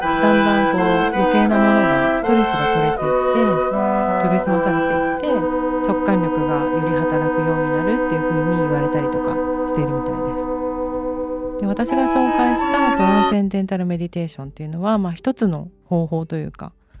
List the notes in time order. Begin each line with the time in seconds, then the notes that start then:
0.00 E3 E4 B4 G5
0.76 A3 C5 F#5
1.11 B3 D#4 B4
1.49 C4 E4 G4 E5
2.21 A3 A4 C5 F#5
2.96 B3 F#4 B4 D#5
3.70 G3 B3 E5
4.06 F#3
4.44 E3 E4 G5
5.19 B3 D#4 F#5
11.86 E4 G#5
12.23 D#4
12.57 C#4 C#5 A5
12.96 F#4 D#5